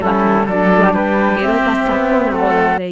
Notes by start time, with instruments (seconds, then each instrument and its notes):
0.00 cello G3, saxophone C#4, oboe E4, flute A4
0.45 cello F#3, saxophone D4, oboe A4, flute D5
0.93 cello G3, oboe G4, flute B4
1.39 saxophone C4, cello C4, flute E5
1.87 cello B3
2.31 cello A3, oboe A4, flute F#5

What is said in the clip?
ebakidura. Orduan, gero eta sakonago daude